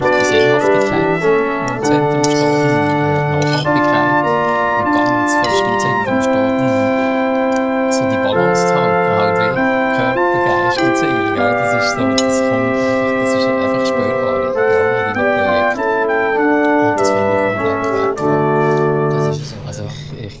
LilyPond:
<<
  \new Staff \with { instrumentName = "trumpet" } { \time 4/4 \tempo 4 = 99 d''4 e''2 fis''4~ | fis''2 a''4 ais''4 | a''4 ais''4 g''2~ | g''4.~ g''16 f''2 g''16~ |
g''8. a''4 g''4 f''4 e''16~ | e''1 | fis''4 g''4 a''8 g''8 fis''4 | e''2 d''2 | }
  \new Staff \with { instrumentName = "horn" } { \time 4/4 fis'4 b'8 g'8 a'2~ | a'2 d''2~ | d''2 c''2~ | c''1~ |
c''2~ c''8. d''4 c''16~ | c''1~ | c''4 d''4 a'2 | b'4 a'8 g'8 fis'2 | }
  \new Staff \with { instrumentName = "trombone" } { \time 4/4 d'2 cis'4 d'4~ | d'2 f'2~ | f'2 e'2~ | e'4.~ e'16 a'2 e'16~ |
e'8. f'4 g'2~ g'16~ | g'1 | a'4 g'8 f'8 e'4 d'4~ | d'4 cis'4 a2 | }
  \new Staff \with { instrumentName = "tuba" } { \time 4/4 b8 a8 g8 e8 a4 d4~ | d2 d'4 ais4 | d'4 g4 c'2~ | c'4.~ c'16 f2 c'16~ |
c'8. f'4 e'4 b4 c'16~ | c'2. b4 | a4 b4 cis'4 d'4 | g4 a4 d2 | }
>>